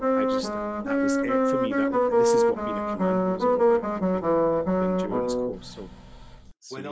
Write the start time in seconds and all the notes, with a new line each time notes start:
0.00 C4
0.42 G#3
0.83 C#4
1.26 C4
1.69 C#4
1.91 B3
2.10 A#3
2.55 G#3
2.98 F#3
3.38 B3
3.57 A#3
3.82 G#3
4.00 F#3
4.21 E3
4.65 F#3
5.09 B2